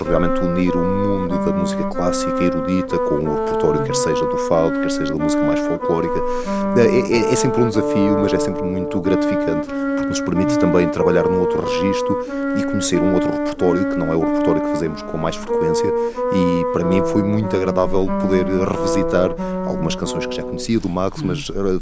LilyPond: \new Staff \with { instrumentName = "bassoon" } { \time 4/4 \tempo 4 = 93 c'4 b4 g4 c'4~ | c'8 b8 a4 b4 cis'4 | d'4 b4 g4 a4 | d2 d'4 cis'4 |
d'4 ais4 b4 cis'4 | d'4 cis'4 d'4 gis4 | ais4 b4 e4 fis4 | g4 e4 fis4 b,4 | }